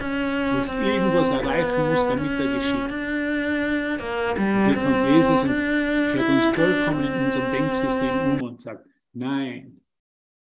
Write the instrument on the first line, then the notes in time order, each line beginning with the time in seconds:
cello
0.00 C#4
0.66 C4
1.44 B3
2.17 C#4
2.89 D4
3.99 A#3
4.37 G3
4.74 C4
5.45 D4
6.18 E4
6.57 D4
6.92 C4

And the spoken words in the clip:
wo ich irgendwas erreichen muss, damit er geschieht. Und hier kommt Jesus und kehrt uns vollkommen in unserem Denksystem um und sagt, nein,